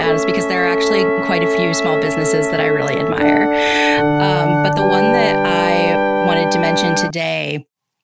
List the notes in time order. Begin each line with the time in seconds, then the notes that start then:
0.00 A3 C#4 A4 E5
3.17 D4 F#5
3.97 D3
4.75 G3 B4 G5